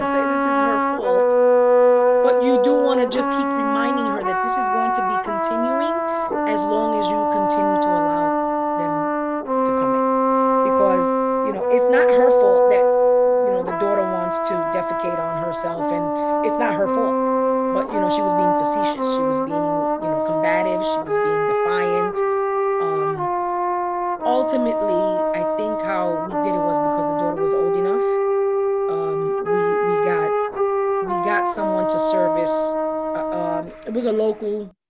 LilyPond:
\new Staff \with { instrumentName = "trombone" } { \time 4/4 \tempo 4 = 57 cis'4 b2 cis'4 | fis'4 e'4 d'2~ | d'4 c'2 b4~ | b4 e'2 d'4 |
c'4 d'4 c'8 d'8 dis'4 | gis'4 g'4 f'4 dis'4~ | dis'4 d'4 g'2 | gis'4 g'8 f'8 dis'2 | }